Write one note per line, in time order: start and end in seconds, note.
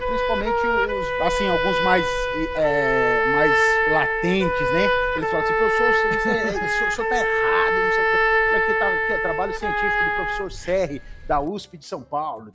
0.00 0.43 B4
0.45 0.87 A#4
0.87 2.61 B4
2.62 4.36 A4
4.40 5.21 B4
5.21 6.51 A4
6.53 6.96 G#4
6.98 9.59 A4
9.61 10.48 G#4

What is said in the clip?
Principalmente os, assim, alguns mais, é, mais latentes, né? Eles falam assim, professor, isso é, o senhor tá errado e não sei o que. Aqui tá aqui, ó, trabalho científico do professor Serri, da USP de São Paulo.